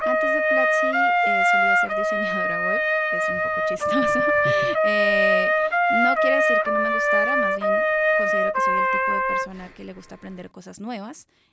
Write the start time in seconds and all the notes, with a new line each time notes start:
0.00 D#5
0.92 F5
1.88 D#5
3.80 D5
4.74 D#5
5.71 F5
6.16 D#5
6.65 D5
7.61 D#5
8.54 C5